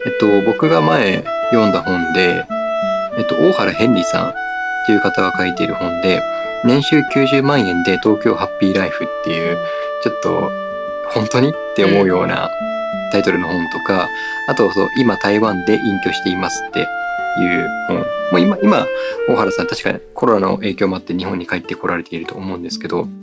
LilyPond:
\new Staff \with { instrumentName = "clarinet" } { \time 4/4 \tempo 4 = 97 b'4 d''4 e''4 fis''4 | e''4 d''4 e''4 fis''4~ | fis''4 e''2 fis''8 e''8 | fis''4 d''2.~ |
d''2.~ d''8 e''8~ | e''4. a''2~ a''8~ | a''4 g''2 f''4~ | f''4 d''4 c''4 ais'4 | }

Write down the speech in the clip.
えっと、僕が前読んだ本で、えっと、大原ヘンリーさんっていう方が書いている本で、年収90万円で東京ハッピーライフっていう、ちょっと、本当にって思うようなタイトルの本とか、あと、そう、今台湾で隠居していますっていう本。もう今、今、大原さん確かにコロナの影響もあって日本に帰ってこられていると思うんですけど、